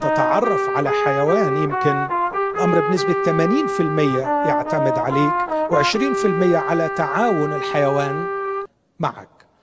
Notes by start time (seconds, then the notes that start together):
0.00 D#4
0.43 G4
0.86 G#4
1.27 G4
1.70 F#4
2.10 F4
2.33 G4
2.54 G#4
2.96 G4
4.24 D4
4.65 D#4
5.10 F4
5.48 D#4
5.72 F4
5.93 G4